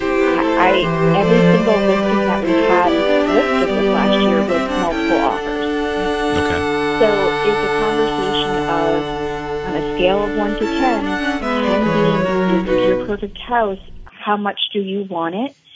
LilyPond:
<<
  \new Staff \with { instrumentName = "violin" } { \time 4/4 \tempo 4 = 147 c''2. d''4~ | d''2 c''4 d''4 | e''4 d''2 e''8 fis''8 | g''4 fis''2.~ |
fis''1~ | fis''1~ | fis''2 a''4 fis''4 | e''8 d''8 cis''2 b'4 | }
  \new Staff \with { instrumentName = "violin" } { \time 4/4 g'4 a'8 b'8 c''2~ | c''4 b'4 a'4 g'4~ | g'1 | a'1~ |
a'1~ | a'1~ | a'1 | b'2 ais'4 fis'4 | }
  \new Staff \with { instrumentName = "viola" } { \time 4/4 e'2 g'4 a'4 | g'2 e'8 f'8 e'8 d'8~ | d'8 c'8 b2 c'8 d'8 | e'4 d'2.~ |
d'1~ | d'1~ | d'2 e'4 d'8 cis'8 | b4 gis'4 fis'8 e'8 dis'4 | }
  \new Staff \with { instrumentName = "cello" } { \time 4/4 c'8 b8 a4 e4 f4 | g2 a4 b4 | c'4 g2 c'4 | cis'4 d'2. |
d1~ | d1~ | d4 d'4 cis'4 d'4 | gis4 e4 fis4 b,4 | }
>>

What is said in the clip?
I, I every single listing that we had listed this last year was multiple offers. Okay. So it's a conversation of on a scale of one to ten, ten being this is your perfect house, how much do you want it